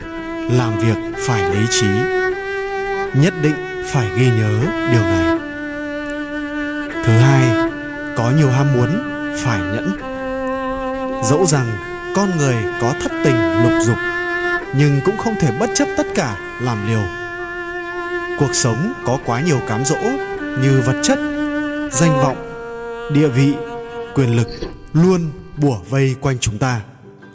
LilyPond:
\new Staff \with { instrumentName = "cello" } { \time 4/4 \tempo 4 = 78 e'4. g'8 fis'4 g'4 | fis'2 e'4 d'4~ | d'4 e'4 d'2~ | d'4 c'2 f'4~ |
f'4 e'4 f'4 g'4~ | g'4 f'2.~ | f'4 g'4. d'4.~ | d'8 c'8 ais2. | }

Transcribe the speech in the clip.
làm việc phải lý trí, nhất định phải ghi nhớ điều này. Thứ hai, có nhiều ham muốn, phải nhẫn. Dẫu rằng con người có thất tình lục dục, nhưng cũng không thể bất chấp tất cả làm liều. Cuộc sống có quá nhiều cám dỗ như vật chất, danh vọng, địa vị, quyền lực luôn bủa vây quanh chúng ta